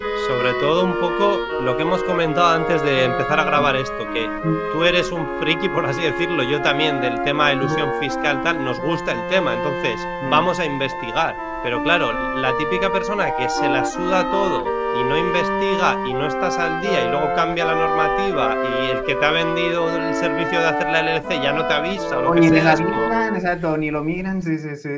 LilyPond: <<
  \new Staff \with { instrumentName = "flute" } { \time 4/4 \tempo 4 = 82 dis''4 d''4 dis''4 f''4~ | f''4 dis''2 cis''4~ | cis''4 f''4 g''4. gis''8 | a''1~ |
a''4 ais''4 g''4 a''4 | ais''2 g''4 f''4 | g''4 e''4 d''4 e''4 | fis''4 e''4 d''4 cis''4 | }
  \new Staff \with { instrumentName = "oboe" } { \time 4/4 b'4 ais'4. c''8 cis''4~ | cis''2 c''4 gis'4~ | gis'2 cis''4 c''4~ | c''1 |
d''2 ais'4 dis''4 | d''2 c''2 | d''4 c''4 b'4 a'4~ | a'4 b'4 a'8 gis'8 a'4 | }
  \new Staff \with { instrumentName = "clarinet" } { \time 4/4 gis'8 fis'8 f'4 fis'4 gis'4~ | gis'4. dis'8 gis'8 fis'8 f'4~ | f'2. e'4 | f'1~ |
f'2 dis'8 f'8 dis'8 f'8 | g'2. a'4 | g'2~ g'8 fis'8 e'4 | d'4 b4 e'2 | }
  \new Staff \with { instrumentName = "bassoon" } { \time 4/4 gis4 ais4 dis4 cis8 dis8 | f8 fis8 gis2 cis4~ | cis4 cis'4 c'8 ais8 c'4 | f2. f'8 e'8 |
d'8 c'8 ais4 dis'8 d'8 c'4 | ais4 g4 c'4 f4 | b4 c'4 b4 cis'4 | d'4 gis4 e4 a4 | }
>>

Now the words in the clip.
Sobre todo un poco lo que hemos comentado antes de empezar a grabar mm. esto, que mm. tú eres un friki, por así decirlo, yo también del tema de mm. ilusión fiscal, tal, nos gusta el tema, entonces vamos a investigar. Pero claro, la típica persona que se la suda todo y no investiga y no estás al día y luego cambia la normativa y el que te ha vendido el servicio de hacer la LLC ya no te avisa o lo que ni sea. exacto, ni lo miran. Sí, sí, sí.